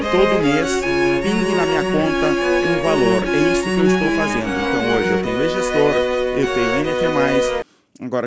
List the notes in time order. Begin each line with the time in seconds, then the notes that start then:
0.00 G#3 G#4 C5 D#5
0.43 C#4 C#5 F5
0.62 F#4 F#5
0.81 C#3 F4 G#5
1.21 F#3 F#4 A#5
1.42 G#3
1.64 A#3
1.80 F#3
2.02 C#4 F4 G#5
2.42 B3
2.64 A#3
2.82 G#3 F#4 A#5
3.01 F#3
3.25 C#4 F4 G#5
3.61 F#3 F#4 A#5
3.85 G#5
4.02 G#3 E4
4.23 D#4
4.41 A#3 C#4 F#5
4.61 B4
4.80 G#3 F#4 A#4
5.03 F#3
5.22 B3 B4 D#5
6.41 A#3 C#5 F#5
6.84 B3 B4 D#5
7.45 A#3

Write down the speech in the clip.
todo mês pingue na minha conta um valor. É isso que eu estou fazendo. Então hoje eu tenho e-gestor, eu tenho NF+, agora